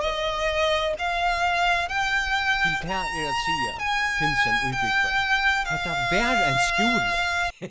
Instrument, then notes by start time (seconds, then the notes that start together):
violin
0.00 D#5
0.98 F5
1.88 G5
2.87 A#5
3.79 G#5
4.72 G5
5.65 F5